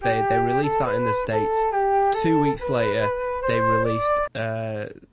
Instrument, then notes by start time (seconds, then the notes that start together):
flute
0.01 G4
0.63 A4
0.85 B4
1.31 A4
1.71 G4
2.13 A4
2.59 B4
3.42 C5
3.84 D5